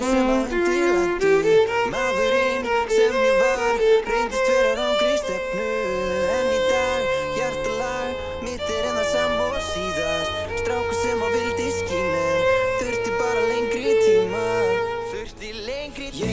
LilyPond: \new Staff \with { instrumentName = "violin" } { \time 4/4 \tempo 4 = 126 c'4 f'4. g'8 a'8 ais'8 | c''4. ais'8 a'8 c''4 ais'8 | a'8 ais'8 c''4 d''4 c''4~ | c''1~ |
c''2 d''2 | dis''2 ais'2~ | ais'4 c''2 ais'4~ | ais'4 a'4 ais'2 | }